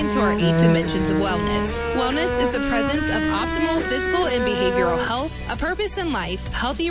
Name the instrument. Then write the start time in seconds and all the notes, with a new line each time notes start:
cello
0.00 G#3
0.40 E3
0.85 D#3
1.28 G#3
1.69 A#3
2.12 B3
2.54 C#4
2.95 D#4
3.37 E4
3.81 F#4
4.22 B3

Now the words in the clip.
into our eight dimensions of wellness. Wellness is the presence of optimal physical and behavioral health, a purpose in life, healthy